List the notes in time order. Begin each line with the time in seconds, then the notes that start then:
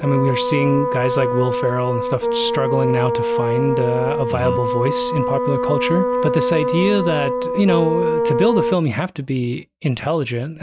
0.00 B3
2.20 A#3
4.37 B3
7.65 A#3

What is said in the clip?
I mean, we are seeing guys like Will Ferrell and stuff struggling now to find uh, a viable voice in popular culture. But this idea that, you know, to build a film, you have to be intelligent.